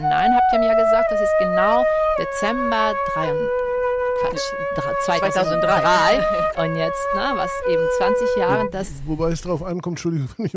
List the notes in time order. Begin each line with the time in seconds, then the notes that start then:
0.00 F#5
0.53 E5
1.07 D#5
2.15 C#5
3.23 B4
4.34 C#5
5.43 D#5
6.55 C#5
7.62 B4